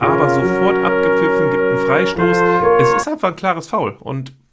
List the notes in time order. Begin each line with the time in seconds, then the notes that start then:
0.01 C#3 C#4 F4 A#4
0.41 F#3 F#4
0.87 A#4
2.16 F3 F4 A4 C5
2.61 A#3 A#4 C#5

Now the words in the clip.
Aber sofort abgepfiffen, gibt einen Freistoß. Es ist einfach ein klares Foul und